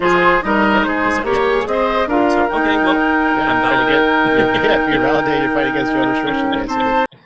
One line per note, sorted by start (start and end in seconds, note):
0.00 0.41 F3
0.00 0.41 F4
0.00 0.44 G#4
0.00 0.42 C5
0.41 0.85 G3
0.41 1.23 D#4
0.41 0.86 A#4
0.41 0.83 D#5
0.83 1.23 G#3
0.83 1.25 G#4
0.83 1.25 C5
1.23 1.65 A#3
1.23 1.64 G4
1.23 1.46 A#4
1.23 1.67 C#5
1.48 1.67 G#4
1.64 2.07 C4
1.64 2.06 G#4
1.64 2.09 D#5
1.71 2.08 C5
2.07 2.48 D4
2.07 2.49 F4
2.07 6.66 A#4
2.07 2.49 F5
2.49 7.06 D#4
2.49 3.34 D#4
2.49 6.66 G5
3.34 5.84 D#3
5.85 6.24 D#4
6.24 6.65 C#4
6.67 7.06 C4
6.67 7.06 C5
6.67 7.06 A5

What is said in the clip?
as I could go with it because that's Yep. just what I heard. So, okay, well, Yeah, I'm against, you're, yeah, if you're validated, you're fighting against your own restriction, basically.